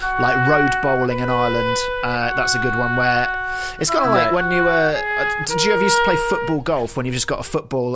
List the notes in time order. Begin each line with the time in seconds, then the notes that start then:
0.00 F#4
1.08 B4
2.20 F#4
3.87 E4
4.37 F#4
4.93 G#4
5.49 A#4